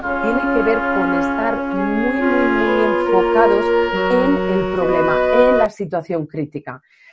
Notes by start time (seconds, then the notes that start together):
0.00 C#3 C#4 F4 C#5
1.75 G#4
2.18 C#4 F4
2.64 B3
3.04 A#3 A#4
3.91 F#3 F#4
4.78 B3 B4 D#5